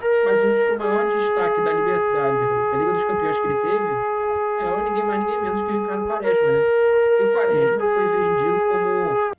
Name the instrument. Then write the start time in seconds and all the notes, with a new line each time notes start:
trombone
0.00 A#4
0.79 G#4
6.23 A#4
7.79 G#4